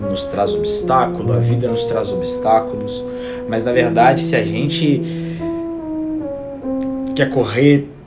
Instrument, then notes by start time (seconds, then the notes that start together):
tuba
0.00 C#4
0.41 G#3
0.81 F3
1.24 A#2
1.66 A#3
2.05 B3
3.72 E3
5.39 E4
5.78 D#4
6.20 C#4
6.62 C4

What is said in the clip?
nos traz obstáculo, a vida nos traz obstáculos, mas na verdade, se a gente quer correr